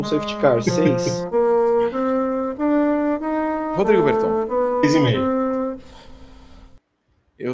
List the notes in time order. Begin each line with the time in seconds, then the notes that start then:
0.00 G#3
0.66 F3
1.30 A#3
1.91 C4
2.57 D4
3.20 D#4
3.83 A3
4.47 B3
5.12 C4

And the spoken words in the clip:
o safety car, 6. Rodrigo Berton. 6,5. Eu